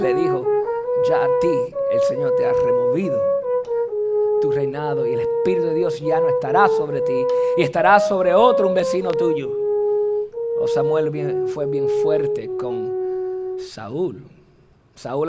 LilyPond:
\new Staff \with { instrumentName = "horn" } { \time 4/4 \tempo 4 = 140 fis'4 gis'8 ais'8 b'2 | cis''4 b'2 cis''4 | b'8 ais'8 gis'2 ais'4~ | ais'2 b'4 a'4 |
b'2 dis''4 cis''4~ | cis''8 c''8 ais'4 gis'2 | ais'2 fis'4 gis'4~ | gis'4 fis'2. | }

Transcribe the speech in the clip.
le dijo, ya a ti el Señor te ha removido tu reinado y el Espíritu de Dios ya no estará sobre ti y estará sobre otro, un vecino tuyo. O oh, Samuel fue bien fuerte con Saúl. Saúl